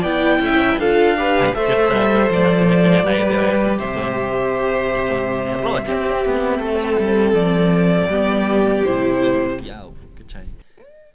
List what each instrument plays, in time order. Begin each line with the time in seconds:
0.00 cello B3, viola E4, violin D5 G5
0.39 cello C#4, violin E5
0.77 cello D4, viola F4, violin A4 F5
1.17 viola G4, violin B4
1.54 cello A3, viola A4, violin C5 E5
1.91 cello G3
2.29 cello F3, violin D5
3.03 cello G3, viola G4, violin B4
3.78 cello C3, violin C5 E5
5.84 viola C4, cello C4, violin G4
6.25 cello B3
6.59 cello A3, violin A4
6.98 cello G3
7.33 cello F3, violin D5
8.07 cello G3, viola B3, violin G4
8.84 cello C3, viola E4, violin C5